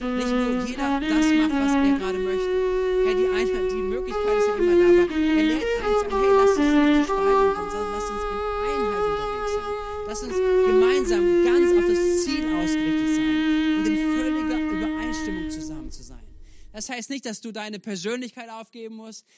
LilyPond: \new Staff \with { instrumentName = "viola" } { \time 4/4 \tempo 4 = 121 b4. cis'8 dis'4 cis'4 | fis'1~ | fis'16 gis'4 f'4 dis'4 ais'8 gis'16~ | gis'16 g'4 d'4 g'4 gis'8.~ |
gis'1~ | gis'8. fis'4. f'4.~ f'16~ | f'8. dis'2.~ dis'16~ | dis'1 | }